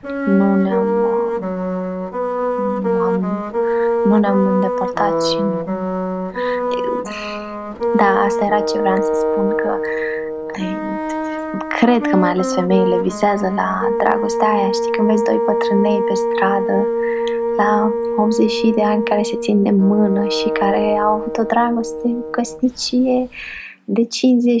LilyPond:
\new Staff \with { instrumentName = "bassoon" } { \time 4/4 \tempo 4 = 85 cis'4 ais4 fis4 b4 | ais8 gis8 ais4 b4 e4 | fis4 b4 gis4 ais4 | dis2. dis'4~ |
dis'4 d'8 c'8 ais8 gis4 ais8~ | ais1~ | ais1 | dis1 | }